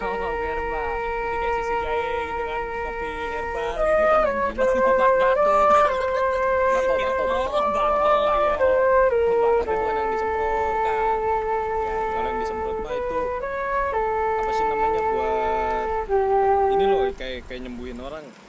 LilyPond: \new Staff \with { instrumentName = "flute" } { \time 4/4 \tempo 4 = 112 ais'1~ | ais'2. dis''4 | cis''8 c''4. d''4 c''4~ | c''2 d''2 |
c''4 ais'4 a'2~ | a'1 | b'4 cis''4 a'2~ | a'2 g'2 | }